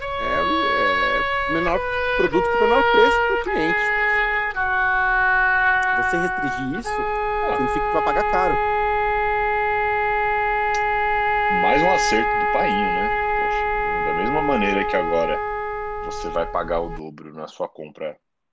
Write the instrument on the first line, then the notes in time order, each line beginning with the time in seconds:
oboe
0.00 C#5
1.73 B4
2.31 A#4
3.46 G#4
4.54 F#4
6.83 G#4